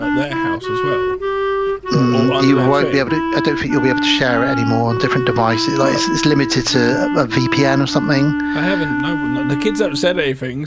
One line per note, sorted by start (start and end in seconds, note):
0.00 0.27 D4
0.29 0.59 E4
0.60 1.18 F#4
1.18 1.79 G4
1.82 3.04 F#4
3.04 3.64 E4
3.65 4.23 D4
4.23 4.83 C#4
4.86 5.45 F#4
5.45 6.66 E4
6.67 7.26 D4
7.26 7.87 E4
7.87 10.29 D4